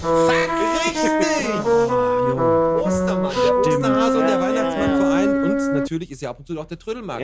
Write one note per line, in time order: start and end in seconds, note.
0.02 0.46 E3
0.46 0.93 E4
0.94 1.41 D#4
1.41 1.64 G#3
1.64 1.87 A#3
1.87 2.35 B3
2.36 2.83 E3
2.84 3.31 F#3
3.33 3.79 B3
3.79 4.73 C4
4.73 5.88 C#4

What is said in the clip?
Fuck! Richtig! Oh, jo. Ostermann, der Stimmt. Osterhase und der Weihnachtsmann ja, ja. vereint. Und natürlich ist ja ab und zu auch der Trödelmarkt.